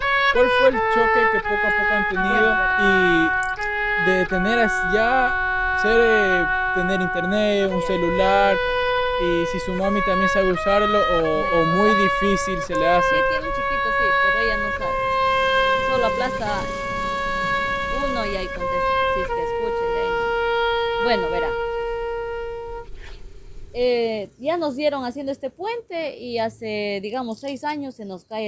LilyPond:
\new Staff \with { instrumentName = "oboe" } { \time 4/4 \tempo 4 = 84 cis''8 b'8 a'4 gis'4 fis'4~ | fis'4 gis'4 fis'2~ | fis'2~ fis'8. b'4~ b'16~ | b'4.~ b'16 cis''4 dis''4 cis''16~ |
cis''4.~ cis''16 c''4 cis''4~ cis''16~ | cis''8. c''2~ c''16 cis''4~ | cis''2 c''4 ais'4~ | ais'1 | }